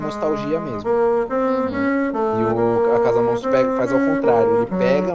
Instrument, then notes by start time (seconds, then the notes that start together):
bassoon
0.00 G#3
0.83 A#3
1.29 C4
1.71 C#4
2.12 A3
2.55 A#3
3.42 C4
3.84 C#4
4.22 A#3
4.70 F#3